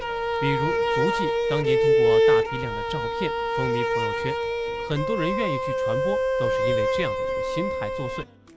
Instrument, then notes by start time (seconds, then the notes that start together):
violin
0.00 A#4
1.63 A4
2.44 A#4
4.94 C5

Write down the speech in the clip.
比如足迹当年通过大批量的照片风靡朋友圈，很多人愿意去传播，都是因为这样的一个心态作祟。